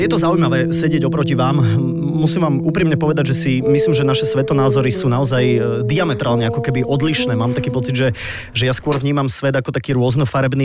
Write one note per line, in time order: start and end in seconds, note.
0.00 3.58 E3
3.60 4.49 A3
4.49 4.92 G#3
4.92 5.35 F#3
5.35 6.24 G#3
6.27 7.16 A#3
7.16 8.06 B3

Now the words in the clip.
Je to zaujímavé sedieť oproti vám. Musím vám úprimne povedať, že si myslím, že naše svetonázory sú naozaj e, diametrálne ako keby odlišné. Mám taký pocit, že, že ja skôr vnímam svet ako taký rôznofarebný.